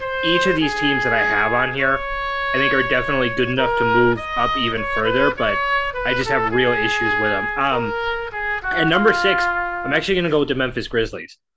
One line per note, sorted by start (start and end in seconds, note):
0.00 0.59 C5
0.60 1.78 G#4
1.78 3.56 C#5
3.56 4.16 A#4
4.16 4.75 D#5
4.76 5.03 C#5
5.03 5.33 B4
5.36 5.94 C#5
5.94 6.23 B4
6.25 6.50 A4
6.50 7.69 G#4
7.71 8.30 A#4
8.32 8.61 G#4
8.62 8.91 F#4
8.91 10.10 F4